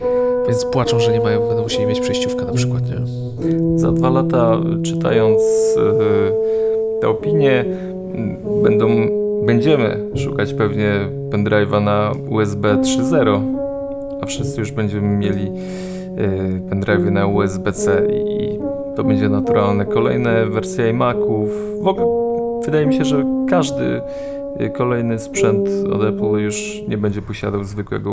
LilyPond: \new Staff \with { instrumentName = "tuba" } { \time 4/4 \tempo 4 = 71 b4 ais4 b4 b,4 | e2 a2~ | a8 gis8 fis4 gis2 | cis2. c'4 |
cis'4 cis4 fis2 | f8 fis8 gis4 cis'8 c'8 ais8 gis8 | fis4 gis4 ais4 c'4 | cis'2 g4 gis4 | }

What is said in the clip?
Więc płaczą, że nie mają, będą musieli mieć przejściówkę na przykład. Nie? Za dwa lata czytając yy, te opinie, będą, będziemy szukać pewnie pendrive'a na USB 3.0, a wszyscy już będziemy mieli y, pendrive'y na USB-C i, i to będzie naturalne. Kolejne wersje iMaców. W ogóle wydaje mi się, że każdy y, kolejny sprzęt od Apple już nie będzie posiadał zwykłego